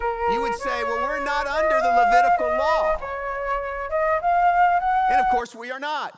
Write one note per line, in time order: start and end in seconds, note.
0.00 0.58 A#4
0.58 1.48 C#5
1.52 1.80 D#5
1.80 2.37 F5
2.37 2.97 D#5
3.00 3.89 C#5
3.89 4.19 D#5
4.21 4.79 F5
4.79 5.39 F#5